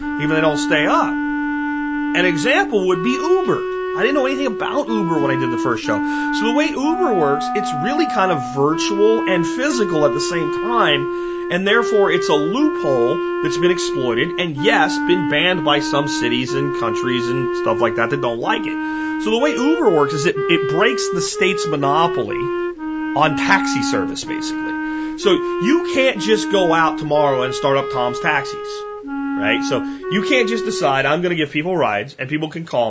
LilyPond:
\new Staff \with { instrumentName = "clarinet" } { \time 4/4 \tempo 4 = 62 d'2. fis'4~ | fis'4 e'4 d'4 b4~ | b4 e'4 f'2 | g'4 f'2 d'4 |
dis'4 f'2 dis'4 | ais'8 gis'8 g'4 gis'8 fis'8 f'8 dis'8 | cis'4 dis'4 f'4 dis'4 | gis'2 cis'4 fis'4 | }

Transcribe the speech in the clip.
even if they don't stay up. An example would be Uber. I didn't know anything about Uber when I did the first show. So the way Uber works, it's really kind of virtual and physical at the same time and therefore it's a loophole that's been exploited and yes, been banned by some cities and countries and stuff like that that don't like it. So the way Uber works is it, it breaks the state's monopoly on taxi service, basically. So you can't just go out tomorrow and start up Tom's Taxis, right? So you can't just decide I'm going to give people rides and people can call